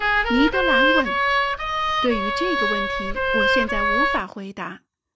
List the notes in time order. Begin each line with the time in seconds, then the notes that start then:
0.00 G#4
0.24 A#4
0.52 C5
1.04 C#5
1.58 D#5
2.09 C#5
3.14 C5
3.67 C#5